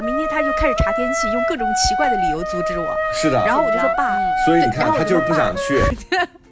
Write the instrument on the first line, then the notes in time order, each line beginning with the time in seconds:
flute
0.00 D#5
0.75 E5
1.56 F#5
2.38 D#5
3.56 E5
3.94 F#5
4.73 D#5
5.53 C#5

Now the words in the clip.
明天他就开始查天气，用各种奇怪的理由阻止我。是的，然后我就说爸，嗯所以你看他就是不想去，